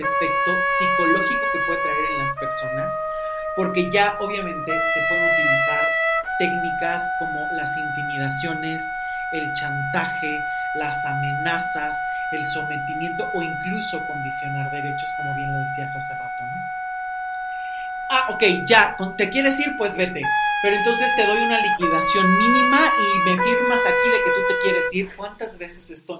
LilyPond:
\new Staff \with { instrumentName = "trumpet" } { \time 4/4 \tempo 4 = 77 cis''2. dis''4~ | dis''2 e''2 | fis''1~ | fis''1~ |
fis''1~ | fis''1~ | fis''2 gis''2 | cis''2 b'2 | }